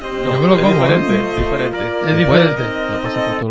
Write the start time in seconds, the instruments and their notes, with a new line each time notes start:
0.00 cello C4, horn G4, trumpet C5, violin D#5
0.42 cello A#3
0.87 cello A3, horn F4
1.72 cello A#3, trumpet A#4, violin D5
2.55 cello C4, horn D#4, violin D#5
3.03 trumpet A4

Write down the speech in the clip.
No, yo me lo es como. diferente, ¿eh? diferente. Es Después diferente. Te lo pasas por todo